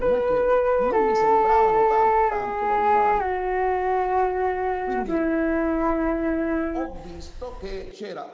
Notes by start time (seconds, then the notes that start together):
0.00 B4
0.92 A4
2.30 G#4
3.19 F#4
5.07 E4